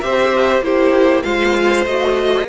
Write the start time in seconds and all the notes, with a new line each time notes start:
0.00 C4 G4 C5 E5
0.61 A#3 E4 G4 C5
1.22 G#3 F4 C5 F5
1.85 A3 F#4 D#5